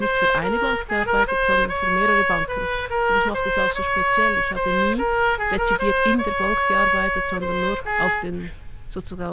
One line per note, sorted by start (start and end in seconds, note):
0.00 0.41 C5
0.42 0.83 A#4
0.88 1.06 G#4
1.06 1.26 A#4
1.27 1.68 C5
1.68 2.48 C#5
2.48 2.89 B4
2.90 3.31 A#4
3.34 3.74 C5
3.74 4.55 C#5
4.55 4.96 C5
4.98 5.38 A#4
5.38 5.57 G#4
5.57 5.78 A#4
5.78 6.17 C5
6.17 7.40 C#5
7.40 7.81 C5
7.85 8.26 G#4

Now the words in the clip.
nicht für eine Bank gearbeitet, sondern für mehrere Banken. Und das macht es auch so speziell. Ich habe nie dezidiert in der Bank gearbeitet, sondern nur auf den, sozusagen